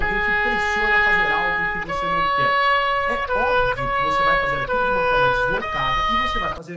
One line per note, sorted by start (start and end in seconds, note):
0.00 1.85 G#4
1.87 3.28 C#5
3.28 3.75 B4
3.76 4.68 C#5
4.68 5.60 B4
5.60 6.54 D#5